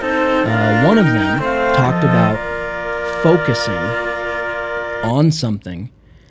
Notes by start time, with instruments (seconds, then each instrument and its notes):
0.00 cello C4 D#4, trumpet A4, clarinet C5
0.45 cello D4 F4, trumpet A#4, clarinet F5
0.92 cello D#4, clarinet G5
1.37 cello A3 C4, trumpet C5, clarinet F5
1.86 cello F3 F4, trumpet A4, clarinet D#5
2.31 cello A#3, trumpet A#4, clarinet D5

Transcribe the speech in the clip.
Uh, one of them talked about focusing on something